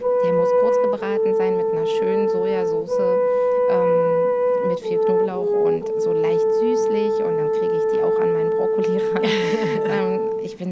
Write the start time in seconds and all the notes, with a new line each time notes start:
0.00 B4
0.98 A4
2.87 B4
4.82 A4
5.31 G#4
5.80 A4